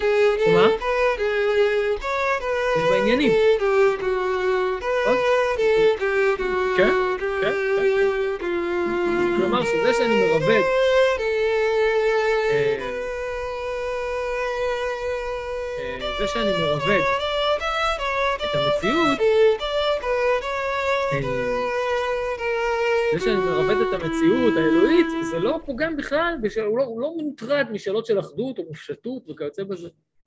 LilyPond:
\new Staff \with { instrumentName = "violin" } { \time 4/4 \tempo 4 = 75 gis'8 a'8 b'8 gis'4 cis''8 b'4 | a'8 g'8 fis'4 b'4 a'8 g'8 | fis'4 g'4. f'4. | ais'4 c''4 a'2 |
b'1 | d''4 cis''8 d''8 e''8 cis''8 d''8 e''8 | a'8 d''8 b'8 cis''4 b'4. | ais'4 fis'4 e'2 | }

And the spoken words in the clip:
שמה? שיש בה עניינים. נכון? כן, כן, כן, כן, כן. כלומר, שזה שאני מרבד אה, אה, זה שאני מרבד את המציאות, אה, זה שאני מרבד את המציאות האלוהית, זה לא פוגם בכלל, הוא לא, הוא לא מוטרד משאלות של אחדות או מופשטות וכיוצא בזה.